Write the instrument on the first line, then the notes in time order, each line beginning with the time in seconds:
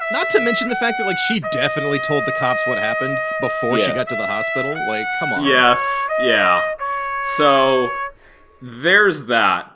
trumpet
0.00 E5
0.69 F#5
1.42 D#5
4.06 E5
4.74 F#5
5.43 C#5
6.08 D#5
6.79 C#5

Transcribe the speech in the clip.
Not to mention the fact that like she definitely told the cops what happened before she got to the hospital. Like, come on. Yes, yeah. So there's that.